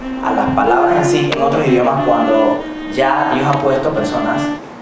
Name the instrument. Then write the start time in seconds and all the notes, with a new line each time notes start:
viola
0.00 C4
0.66 F4
1.32 A#3
1.64 C4
1.82 A#3
1.98 D4
2.59 D#4
3.95 D4